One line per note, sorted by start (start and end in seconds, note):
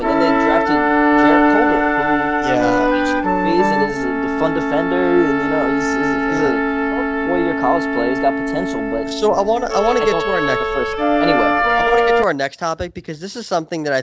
0.00 0.65 C#4
0.00 0.64 E4
0.00 2.58 A4
0.00 0.64 E5
0.64 3.87 D4
0.64 2.58 D4
0.64 2.90 F#5
2.58 3.22 B3
2.58 3.22 B4
2.90 3.22 G5
3.22 3.55 F#3
3.22 9.69 A4
3.22 3.87 A5
3.56 3.87 G3
3.87 10.96 A3
3.87 9.68 C#4
3.87 10.97 E5
9.68 11.61 A4
9.68 10.96 C#5
10.96 11.61 D4
10.96 12.24 D5
10.96 12.24 F5
11.63 12.24 A#3
11.63 12.24 A#4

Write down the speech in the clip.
And then they drafted Jarrett Culver, who yeah, threes and is a fun defender. And you know, he's, he's, he's a four year college player. He's got potential, but So I want to I want to get to our next first step. Anyway, I want to get to our next topic because this is something that I